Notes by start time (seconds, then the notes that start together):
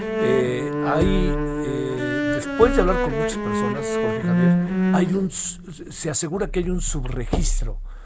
0.00 A3
0.46 D3
1.97 D4
2.43 C#4
2.88 B3
3.10 A3
3.33 G#3
3.76 A3
4.22 F3
4.69 F#3